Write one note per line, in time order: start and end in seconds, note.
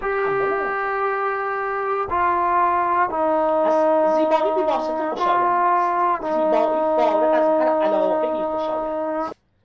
0.01 2.08 G4
2.09 3.09 F4
3.09 5.16 D#4
5.17 6.21 F4
6.21 9.31 D#4